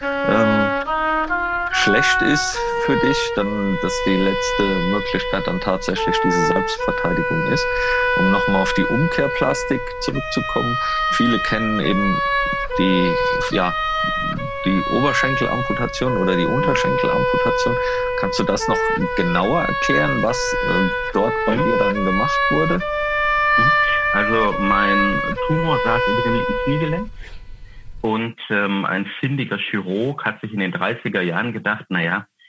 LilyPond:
\new Staff \with { instrumentName = "oboe" } { \time 4/4 \tempo 4 = 71 cis'4 dis'8 f'8 fis'4 ais'4 | b'2. a'4 | b'1 | dis''2 cis''4 b'4 |
dis''4 cis''2 b'4~ | b'2 a'8 b'8 cis''4 | b'4 a'8 b'8 cis''4 d''4~ | d''4 cis''4 b'2 | }